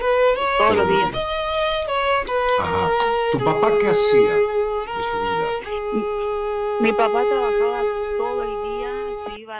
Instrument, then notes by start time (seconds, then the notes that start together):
violin
0.00 B4
0.35 C#5
0.74 A#4
1.13 D#5
1.87 C#5
2.27 B4
2.63 A#4
3.38 G#4
4.86 A#4
5.64 G#4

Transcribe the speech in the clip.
Todos, los días. Ajá. ¿Tu papá qué hacía de su vida? Mi papá trabajaba todo el día, se iba